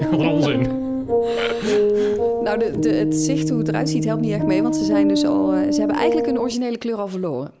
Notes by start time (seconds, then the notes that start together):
0.00 D#4
0.26 D4
0.51 C4
1.08 A#3
1.65 G#3
2.18 A#3
2.74 D#3
4.39 D#4
4.89 D4
5.99 A#3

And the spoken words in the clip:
Wat onzin. Nou, de, de, het zicht hoe het eruit ziet helpt niet echt mee. Want ze zijn dus al... eh, ze hebben eigenlijk hun originele kleur al verloren.